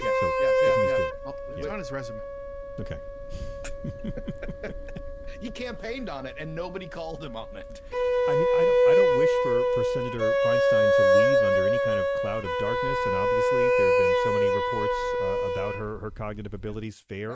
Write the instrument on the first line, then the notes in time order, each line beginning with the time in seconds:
violin
0.00 C5
1.11 C#5
7.91 B4
10.18 C#5
12.44 B4